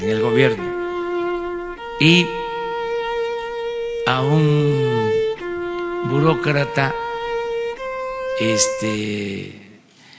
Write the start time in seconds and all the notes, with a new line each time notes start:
0.00 A4
0.58 F4
1.76 A#4
4.17 A4
5.39 F4
6.56 A#4
7.77 C5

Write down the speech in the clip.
el gobierno y a un burócrata este